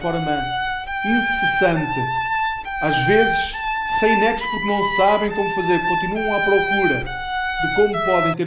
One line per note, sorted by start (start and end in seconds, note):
0.00 0.86 F#5
0.86 1.74 G5
1.75 2.64 A5
2.64 3.52 G5
3.52 4.40 A5
4.40 5.28 B5
5.29 6.15 A5
6.15 7.03 G5
7.06 7.93 F#5
7.93 8.34 E5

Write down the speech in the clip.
forma incessante, às vezes sem nexo porque não sabem como fazer, continuam à procura de como podem ter